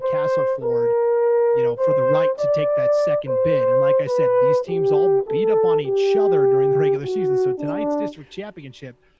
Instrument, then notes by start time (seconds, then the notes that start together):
horn
0.00 C5
0.61 A#4
1.77 C5
2.37 D5
3.26 C5
4.06 B4
4.67 G4
5.26 A4
5.84 G4
7.02 F#4
7.57 D4